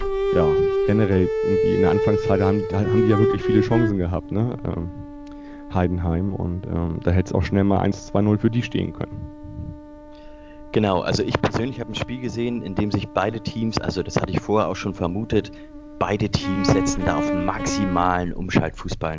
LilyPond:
\new Staff \with { instrumentName = "viola" } { \time 4/4 \tempo 4 = 106 g'2 a'2~ | a'4 fis'8 g'8 fis'8 e'8 d'4~ | d'1~ | d'1~ |
d'1~ | d'1~ | d'1~ | d'4 cis'4 d'4 cis'4 | }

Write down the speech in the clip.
ja, generell irgendwie in der Anfangszeit haben, haben die ja wirklich viele Chancen gehabt, ne? Ähm, Heidenheim und ähm, da hätte es auch schnell mal 1-2-0 für die stehen können. Genau, also ich persönlich habe ein Spiel gesehen, in dem sich beide Teams, also das hatte ich vorher auch schon vermutet, beide Teams setzen da auf maximalen Umschaltfußball.